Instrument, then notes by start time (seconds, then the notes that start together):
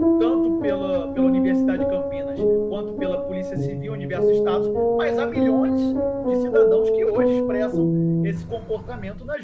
tuba
0.00 E4
0.60 C#4
1.16 C4
1.77 C#4
2.38 G#3
2.97 C#4
3.55 C#3
4.16 G#3
4.74 A#3
5.34 C4
5.95 C#4
6.24 B3
6.51 A3
7.16 B3
7.72 E3